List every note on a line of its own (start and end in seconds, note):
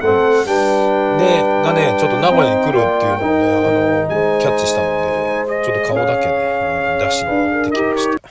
0.00 0.45 A3
0.00 0.46 C4
0.00 0.46 A4
0.00 0.45 F#5
0.45 2.27 G3
0.45 2.27 D4
0.45 2.26 B4
0.45 4.09 G5
2.26 2.73 C4
2.26 2.74 D#4
2.26 2.71 C5
2.73 3.18 A#3
2.73 3.20 F4
2.73 3.17 D5
3.17 3.63 D#4
3.17 5.47 D#4
3.17 4.08 A#4
3.63 4.08 D#3
4.09 5.91 G#3
4.09 5.92 C5
4.09 5.45 G#5
5.47 7.73 G#4
5.47 5.93 D#5
5.91 7.28 C#4
5.91 7.26 C#5
5.91 7.70 F5
7.26 7.73 D4
7.26 7.48 B4
7.51 8.17 A#4
7.70 8.17 D#4
7.70 8.17 G4
7.70 7.93 D#5
7.95 8.17 C#5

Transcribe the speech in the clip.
うん。で、がね、ちょっと名古屋に来るっていうのをね、あの、キャッチしたので、ちょっと顔だけね、えー、出しに行ってきました。